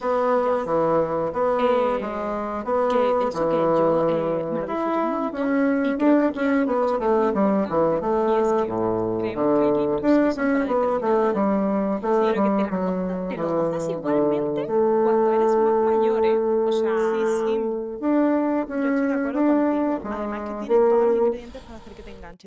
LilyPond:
\new Staff \with { instrumentName = "bassoon" } { \time 4/4 \tempo 4 = 90 b4 e4 b4 gis4 | b4 e2 e'4 | cis'4 d'8 cis'8 b8 a8 g8 e8 | a4 a,4 d4 d'8 cis'8 |
b8 a8 g4 a8 g8 fis4 | e4 d4 a2~ | a2. d'4 | cis'4 d'4 gis4 ais4 | }